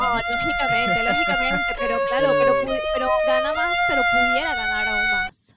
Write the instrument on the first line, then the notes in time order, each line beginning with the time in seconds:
violin
0.00 F5
1.77 C#5
2.67 D#5
3.55 F5
4.40 F#5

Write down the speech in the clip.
No, lógicamente, lógicamente, pero claro, pero, pero gana más, pero pudiera ganar aún más.